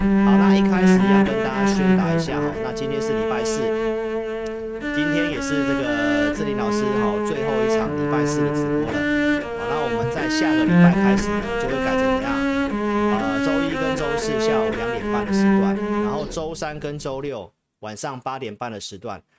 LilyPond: \new Staff \with { instrumentName = "cello" } { \time 4/4 \tempo 4 = 118 g4. fis8 g8 a8 g8 fis8 | e8 d8 a2.~ | a4. d'4 cis'4 d'8~ | d'8 gis2 a4 d8~ |
d4. d'4 ais4. | dis'4 f8 g8 gis8 ais8 c'4 | cis'4 gis4 cis'4 c'8 ais8 | a4 ais8 gis8 g4 gis4 | }